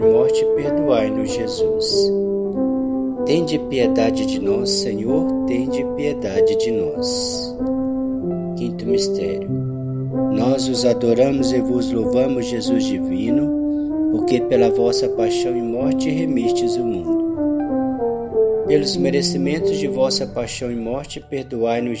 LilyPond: \new Staff \with { instrumentName = "tuba" } { \time 4/4 \tempo 4 = 95 a4 d'8 c'8 b8 a8 g4 | c'4 b4 c'4 g4 | c'4 b4 a4 b4 | c'4 f4 g4 c4 |
c'4 b4 c'4 b4 | c'4 d'4 dis'8 f'8 g'4 | f'4 c'4 f'4 e'8 d'8 | c'8 ais8 a8 g8 f4 g4 | }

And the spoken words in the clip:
morte, perdoai-nos, Jesus. Tende piedade de nós, Senhor, tende piedade de nós. Quinto mistério. Nós os adoramos e vos louvamos, Jesus divino, porque pela vossa paixão e morte remistes o mundo. Pelos merecimentos de vossa paixão e morte, perdoai-nos,